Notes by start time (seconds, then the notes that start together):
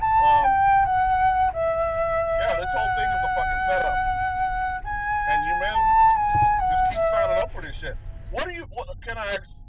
0.00 A5
0.43 G5
0.85 F#5
1.53 E5
2.60 F#5
4.84 G#5
5.73 A5
6.16 G#5
6.59 F#5
6.94 E5